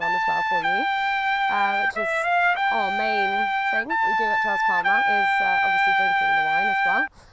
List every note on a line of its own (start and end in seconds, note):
0.00 0.63 A5
0.63 1.92 G5
1.95 2.23 E5
2.23 2.55 F5
2.56 3.85 G5
3.89 4.83 A5
4.83 7.08 G5